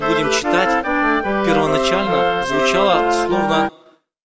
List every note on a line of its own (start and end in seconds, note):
0.00 0.41 A3
0.00 0.20 A4
0.00 0.21 C5
0.00 0.41 E5
0.21 0.42 G4
0.21 0.41 B4
0.42 0.62 D4
0.42 0.62 F4
0.42 0.83 A4
0.42 0.83 F5
0.62 0.83 C4
0.62 0.83 E4
0.83 1.01 B3
0.83 1.23 D4
0.83 1.23 D5
0.83 1.44 G5
1.01 1.22 A3
1.23 1.65 G3
1.23 2.04 G4
1.23 1.64 B4
1.45 1.64 F5
1.64 2.04 C4
1.64 3.29 C5
1.64 2.05 E5
2.04 2.45 F3
2.04 2.46 A4
2.04 2.46 F5
2.49 2.90 C4
2.49 2.88 G4
2.49 2.87 E5
2.87 3.30 A3
2.87 3.48 F4
2.87 3.28 F5
3.29 3.69 G3
3.29 3.69 A#4
3.29 3.69 G5
3.48 3.69 E4